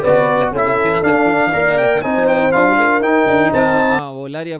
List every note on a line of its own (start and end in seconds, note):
0.00 0.51 B3
0.00 0.50 B4
0.00 0.53 D5
0.06 0.55 F#4
0.51 1.01 C#4
0.51 1.02 E4
0.51 1.50 A4
0.51 1.03 E5
1.02 1.52 D4
1.02 1.77 F5
1.51 2.03 A#3
1.51 2.01 A#4
1.51 2.00 D5
1.77 2.01 G5
2.01 2.53 C4
2.01 2.52 D#4
2.01 2.76 C5
2.01 2.26 G#5
2.27 2.51 G5
2.51 3.00 D4
2.51 3.01 F4
2.51 3.01 F5
2.77 3.50 A#4
3.00 3.25 D#4
3.00 3.99 D#4
3.00 3.51 G5
3.27 3.51 D4
3.50 3.99 C4
3.50 3.99 C5
3.50 3.99 A5